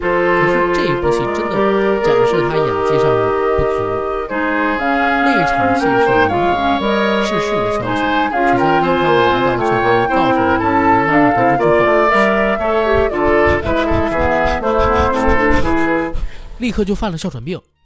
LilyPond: <<
  \new Staff \with { instrumentName = "flute" } { \time 4/4 \tempo 4 = 119 c''2 d''2~ | d''4 dis''2.~ | dis''8 c''4 f''2 g''8~ | g''8 f''4 dis''2 gis''8~ |
gis''8 f''8 g''8 gis''4. g''4~ | g''4 a''4 f''4 d''4 | e''2 d''4 e''4~ | e''4 c''2 b'4 | }
  \new Staff \with { instrumentName = "oboe" } { \time 4/4 a'2 ais'2~ | ais'1~ | ais'8 gis'2. ais'8 | c''8 cis''2. c''8~ |
c''8 gis'8 ais'8 c''4. cis''4 | c''8 ais'8 a'2 d''4~ | d''4 cis''4 a'4 b'8 a'8 | gis'4 e'4 a'4 gis'4 | }
  \new Staff \with { instrumentName = "clarinet" } { \time 4/4 f'2. g'4 | gis'8 f'8 g'2.~ | g'8 dis'4 cis'2~ cis'8 | dis'8 f'8 cis'8 ais'4 gis'4 dis'8~ |
dis'8 f'2.~ f'8 | e'2 d'8 e'8 f'4 | ais'4 a'8 g'8 f'4 e'4 | b4 a8 b8 c'8 d'8 e'4 | }
  \new Staff \with { instrumentName = "bassoon" } { \time 4/4 f2 ais8 gis8 g4 | ais4 dis2.~ | dis8 gis4 cis4 cis'8 c'8 ais8~ | ais8 gis4 g4 gis4.~ |
gis8 cis'4 c'8 ais8 c'8 a8 ais8 | c'4 cis'4 d'8 c'8 ais8 a8 | g4 a4 d4 gis4 | e4 a4 a,4 e4 | }
>>